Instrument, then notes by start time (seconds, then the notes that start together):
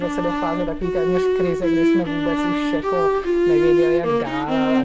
viola
0.00 D4
0.81 F#4
1.63 E4
2.06 D4
2.82 G4
3.24 F4
4.03 A#3
4.26 D#4
4.47 C4